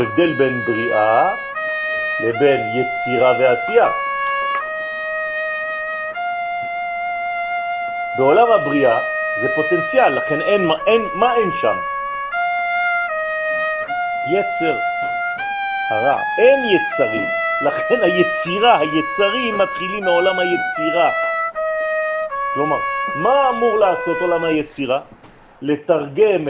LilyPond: \new Staff \with { instrumentName = "trumpet" } { \time 4/4 \tempo 4 = 78 cis''2 dis''4 f''4~ | f''4 cis''4 dis''2 | f''2. dis''4~ | dis''2 cis''2 |
f''4 dis''4 f''2 | g''4 gis''4 e''4 dis''4 | cis''2 fis''4 e''4 | dis''4 cis''2 b'4 | }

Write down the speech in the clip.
הבדל בין בריאה לבין יצירה ועשייה. בעולם הבריאה זה פוטנציאל, לכן אין, אין, מה אין שם? יצר, הרע. אין יצרים. לכן היצירה, היצרים מתחילים מעולם היצירה. כלומר, מה אמור לעשות עולם היצירה? לתרגם